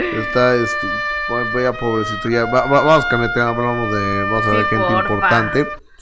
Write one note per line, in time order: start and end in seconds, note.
0.01 1.72 D5
1.72 2.30 D#5
2.31 3.46 F5
3.46 5.76 D5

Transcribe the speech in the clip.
está este pues, vaya pobrecito ya va- va- vamos a cambiar tema, hablamos de vamos a Sí, ver gente porfa. importante